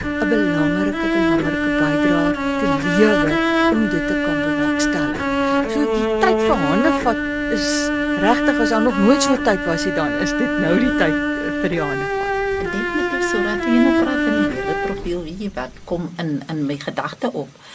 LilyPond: \new Staff \with { instrumentName = "cello" } { \time 4/4 \tempo 4 = 128 d'2 e'4 d'4~ | d'4 cis'4 d'4 e'4 | d'2. cis'4 | a2 cis'4 d'4~ |
d'2. cis'4 | d'1~ | d'4 g'2 f'4~ | f'4 e'4 d'4 g'4 | }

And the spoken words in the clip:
'n belangrike belangrike bydrae te lewer om dit te kan bewerkstellig. So die tyd vir hande vat is regtig as daar nog nooit so tyd was nie dan is dit nou die tyd eh, vir die hande vat definitief sodat jy nou praat van die leerprofiel wie jy wat kom in in my gedagte op